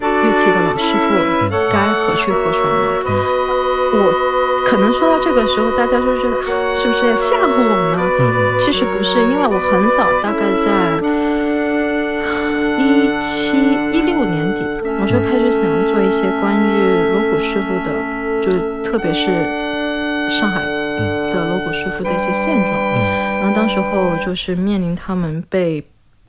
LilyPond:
<<
  \new Staff \with { instrumentName = "oboe" } { \time 4/4 \tempo 4 = 79 d''4 e''4 fis''4 e''4 | dis''1~ | dis''8 fis''4 e''4 d''4 cis''8~ | cis''8 d''4 e''4 fis''4.~ |
fis''2.~ fis''8 e''8~ | e''1~ | e''4 fis''2.~ | fis''4 g''2. | }
  \new Staff \with { instrumentName = "saxophone" } { \time 4/4 a'4. b'8 cis''2 | b'1~ | b'8 cis''2 b'4 ais'8~ | ais'8 b'4 a'2~ a'8~ |
a'1~ | a'1~ | a'1~ | a'4 b'2. | }
  \new Staff \with { instrumentName = "clarinet" } { \time 4/4 fis'4 e'4 a'4 fis'4~ | fis'1~ | fis'1~ | fis'4. e'4 d'4.~ |
d'2.~ d'8 cis'8~ | cis'1~ | cis'4 d'2.~ | d'1 | }
  \new Staff \with { instrumentName = "bassoon" } { \time 4/4 d'4 cis'4 a4 ais4 | b1~ | b8 ais2 b4 fis8~ | fis8 b4 cis'4 d'4.~ |
d'8 d2. a8~ | a1~ | a4 d'2 d4~ | d4 g2. | }
>>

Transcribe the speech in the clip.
乐器的老师傅该何去何从呢？我可能说到这个时候，大家就是觉得啊，是不是在吓唬我们啊？嗯嗯。其实不是，因为我很早，大概在一七一六年底，我就开始想要做一些关于锣鼓师傅的，就是特别是上海嗯的锣鼓师傅的一些现状。嗯然后当时候就是面临他们被